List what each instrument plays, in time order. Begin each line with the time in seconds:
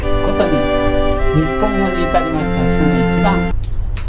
0.00 cello B3, viola D4, violin G4 D5
1.16 cello C4, viola C4, violin E5
2.37 cello F3, violin A4 F5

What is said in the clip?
ことに日本語に至りましたらそれが一番